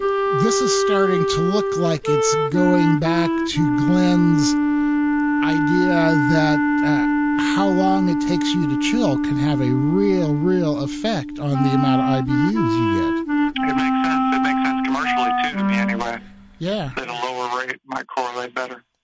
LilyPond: \new Staff \with { instrumentName = "clarinet" } { \time 4/4 \tempo 4 = 120 g'1 | a'4 d'4 e'4 d'4~ | d'1~ | d'1~ |
d'1~ | d'2. c'4~ | c'8 d'8 e'4. d'8 c'4~ | c'2 b4 g4 | }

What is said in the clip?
this is starting to look like it's going back to Glenn's idea that uh, how long it takes you to chill can have a real, real effect on the amount of IBUs you get. It makes sense. It makes sense commercially too, to me anyway. Yeah, That a lower rate might correlate better.